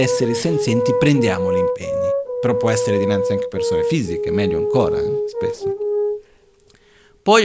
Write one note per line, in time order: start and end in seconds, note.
0.00 0.20 B4
0.20 0.42 A#4
0.44 0.66 G#4
0.66 1.10 B4
1.14 1.34 A#4
1.34 1.78 B4
1.80 2.24 C#5
2.25 3.53 B4
3.53 3.97 A#4
4.03 5.33 G#4
5.33 5.55 A#4
5.60 5.76 G4
5.76 6.21 G#4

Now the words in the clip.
esseri senzienti prendiamo gli impegni però può essere dinanzi anche a persone fisiche, meglio ancora, eh, spesso. Poi